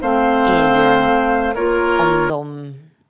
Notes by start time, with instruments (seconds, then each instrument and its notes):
0.00 bassoon A3, clarinet C4, oboe C5, flute F5
1.54 bassoon A#3, clarinet F4, oboe A#4, flute C#5